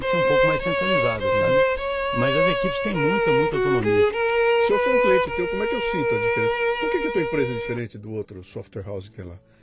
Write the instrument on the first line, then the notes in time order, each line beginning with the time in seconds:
violin
0.01 C5
0.59 C#5
1.19 C5
1.77 C#5
2.93 A#4
3.52 F#4
3.83 G#4
4.13 A#4
4.70 B4
5.26 A#4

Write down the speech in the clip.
que ser um pouco mais centralizada, Uhum. sabe? Mas as equipes têm muita, muita autonomia. Se eu sou um cliente teu, como é que eu sinto a diferença? Por que, que a tua empresa é diferente do outro software house que tem lá?